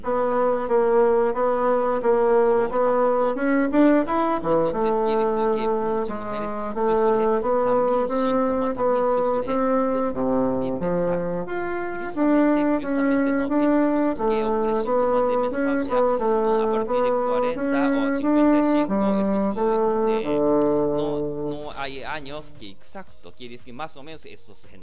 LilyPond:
\new Staff \with { instrumentName = "bassoon" } { \time 4/4 \tempo 4 = 89 b4 ais4 b4 ais4 | b4 cis'8 d'8 e'8 e8 a4~ | a4 gis4 a4 b4 | c'4 b4 c'4 c4 |
f4 f'4 d'4 cis'4 | d'4 a4 b4 cis'8 b8 | a4 b4 cis'4 d'4 | g4 a4 d2 | }